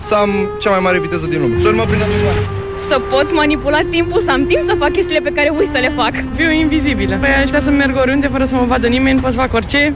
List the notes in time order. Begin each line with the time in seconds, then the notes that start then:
0.03 G#4
0.61 G4
1.23 F4
1.82 G#4
2.45 G4
3.66 F4
5.50 D4
6.11 C4